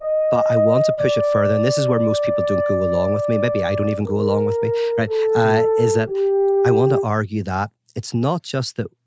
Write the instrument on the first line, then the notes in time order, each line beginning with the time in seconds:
horn
0.00 D#5
0.98 D5
4.05 A#4
5.07 A4
6.06 G4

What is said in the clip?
But I want to push it further, and this is where most people don't go along with me. Maybe I don't even go along with me. Right? Uh, is that I want to argue that it's not just that